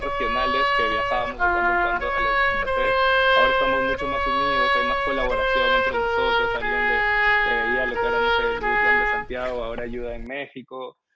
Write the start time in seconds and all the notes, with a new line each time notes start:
0.00 C#5
1.38 F4
2.00 C#5
2.65 C5
3.97 C#5
5.30 C5
5.93 A#4
6.60 G#4
7.95 A#4
8.61 G#4